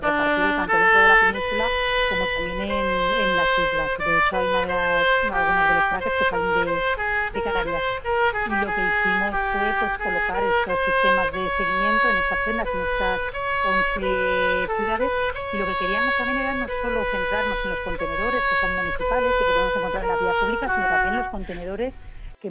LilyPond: \new Staff \with { instrumentName = "oboe" } { \time 4/4 \tempo 4 = 90 d'4 a'4 b'2 | c''2 d''8 b'8 c''4 | g'4 c''8 ais'8 c''8 gis'8 ais'8 c''8 | ais'8 gis'16 g'16 gis'4 g'4 gis'8 ais'8 |
c''4 cis''2 b'4 | cis''4 b'4 a'8 b'8 cis''4~ | cis''4 b'2 cis''4~ | cis''8 b'4. ais'4 fis'4 | }